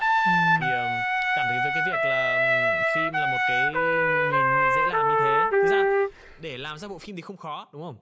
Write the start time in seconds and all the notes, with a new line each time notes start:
0.00 A5
0.60 F#5
1.92 E5
3.12 F#5
3.73 B4
4.32 C5
4.92 A4
5.51 G4